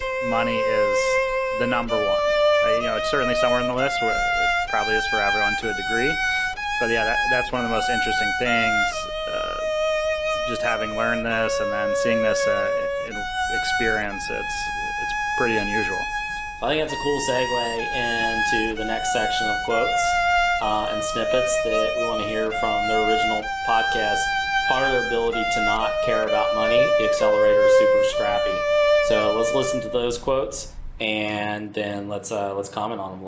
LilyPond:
\new Staff \with { instrumentName = "violin" } { \time 4/4 \tempo 4 = 64 c''2 d''4 dis''4 | f''4 g''4 fis''4 gis''4 | fis''4 f''8 dis''2~ dis''8 | cis''2 fis''4 gis''4~ |
gis''2 ais''4 gis''4 | fis''4 f''4 dis''2 | f''4 g''2 f''8 dis''8 | d''4 c''4 d''2 | }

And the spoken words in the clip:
money is the number one. Uh, you know, it's certainly somewhere in the list. Where it probably is for everyone to a degree. But yeah, that, that's one of the most interesting things. Uh, just having learned this and then seeing this uh, in experience, it's it's pretty unusual. So I think that's a cool segue into the next section of quotes uh, and snippets that we want to hear from their original podcast. Part of their ability to not care about money, the accelerator is super scrappy. So let's listen to those quotes and then let's uh, let's comment on them a